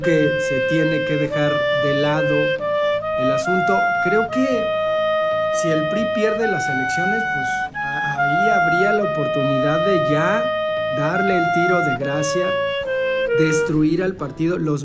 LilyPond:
\new Staff \with { instrumentName = "clarinet" } { \time 4/4 \tempo 4 = 140 c''2. d''4~ | d''4 c''4 d''4 dis''4 | f''2 dis''2~ | dis''2. fis''4~ |
fis''2 gis''4 f''4~ | f''4 dis''2.~ | dis''2 f''2 | cis''2 c''4 ais'4 | }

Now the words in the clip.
que se tiene que dejar de lado el asunto. Creo que si el PRI pierde las elecciones, pues ahí habría la oportunidad de ya darle el tiro de gracia, destruir al partido, los